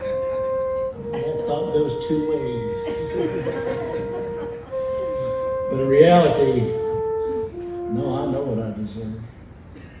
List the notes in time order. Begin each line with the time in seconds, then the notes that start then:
0.00 C5
0.95 A#4
4.69 C5
6.12 A#4
6.57 A4
7.52 F4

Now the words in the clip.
Thought goes two ways. But in reality, no, I know what I deserve.